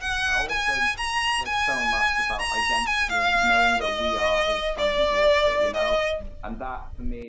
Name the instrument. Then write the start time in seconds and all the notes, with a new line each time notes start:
violin
0.00 F#5
0.49 G#5
0.97 A#5
1.45 G#5
2.39 A#5
2.86 G#5
3.09 F5
3.80 D#5
4.78 D5
5.73 D#5